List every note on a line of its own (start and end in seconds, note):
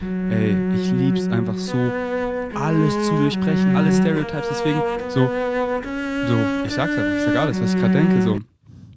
0.00 1.67 F#3
1.67 2.50 B3
2.52 3.32 G#3
3.32 4.15 F#3
4.19 4.99 A#3
4.99 5.83 B3
5.84 6.67 C#4
6.68 7.50 D4
7.50 8.34 F#3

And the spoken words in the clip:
Ey, ich lieb's einfach so, alles zu durchbrechen, Mhm. alle Stereotypes. Deswegen so, so, ich sag's einfach, ich sag alles, was ich gerade denke. So,